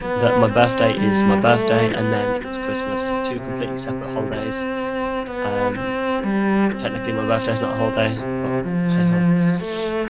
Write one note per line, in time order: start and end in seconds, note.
0.00 0.48 B3
0.48 0.96 C4
0.96 1.42 G3
1.42 1.90 A3
1.93 2.41 B3
2.43 3.36 C4
3.36 4.32 C3
4.34 5.26 C4
5.26 5.74 B3
5.75 6.23 C4
6.23 6.71 G3
6.72 8.16 C4
8.18 8.64 C3
8.64 9.60 F3
9.60 10.08 A3